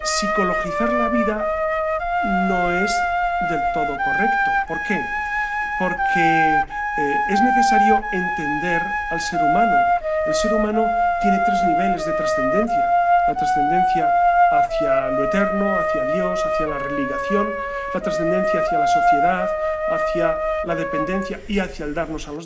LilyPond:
\new Staff \with { instrumentName = "flute" } { \time 4/4 \tempo 4 = 90 dis''4 d''4 dis''4 f''4~ | f''2 g''4 gis''4~ | gis''4 g''4 gis''4 g''4 | gis''2 f''4 dis''4 |
f''2 dis''4 f''4 | fis''4 f''4 e''8 dis''4.~ | dis''4 cis''2 dis''4 | f''4 dis''2 cis''4 | }